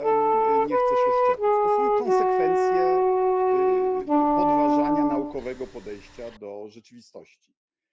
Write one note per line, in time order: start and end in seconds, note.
0.00 0.67 A4
0.69 1.36 B4
1.37 2.02 G#4
2.02 4.02 F#4
4.03 5.36 D4